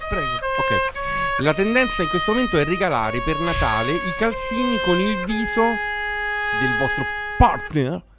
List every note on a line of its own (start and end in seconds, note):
0.00 0.41 D#5
0.41 0.90 C5
0.94 1.42 C#5
1.42 2.87 D#5
2.89 4.30 C#5
4.30 5.27 C5
5.28 7.70 G#4